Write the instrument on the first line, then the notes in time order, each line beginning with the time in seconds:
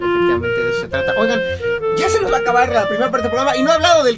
clarinet
0.00 F4
0.40 A#4
0.91 C5
1.59 A#4
1.80 A4
2.23 A#4
2.67 D5
3.14 D#5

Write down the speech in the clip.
Efectivamente de eso se trata. Oigan, ya se nos va a acabar la primera parte del programa y no he hablado del